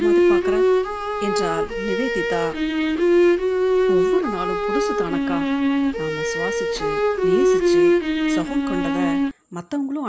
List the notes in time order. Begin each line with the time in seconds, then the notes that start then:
0.00 F4
0.42 F#4
0.84 G#4
1.69 A#4
2.54 D#4
2.98 F4
3.38 F#4
4.23 G#4
5.08 C#4
5.93 A#4
6.78 G#4
7.18 F#4
7.59 F4
8.01 D#4
8.45 C#4